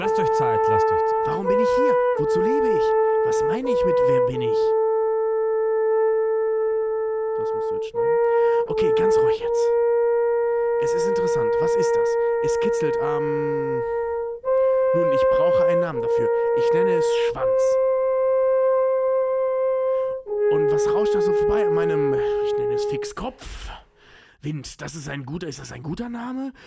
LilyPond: \new Staff \with { instrumentName = "horn" } { \time 4/4 \tempo 4 = 83 a'2 b'4 a'4~ | a'4 b'4 a'2~ | a'2. ais'4 | a'4 ais'2.~ |
ais'1 | c''2 ais'2 | c''1 | gis'1 | }